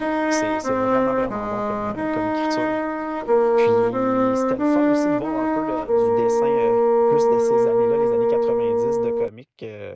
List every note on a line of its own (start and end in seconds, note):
0.00 0.63 D#4
0.63 1.28 C4
1.29 1.94 G#3
1.95 3.25 D#4
3.26 3.91 A#3
3.91 4.57 C4
4.57 5.22 D4
5.22 5.86 D#4
5.86 9.28 A#3